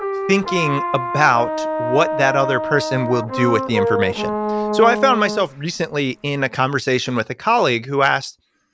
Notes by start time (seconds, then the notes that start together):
0.00 G4
0.45 F4
1.31 D#4
3.27 C4
3.71 A#3
4.16 G#3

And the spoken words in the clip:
thinking about what that other person will do with the information. So I found myself recently in a conversation with a colleague who asked,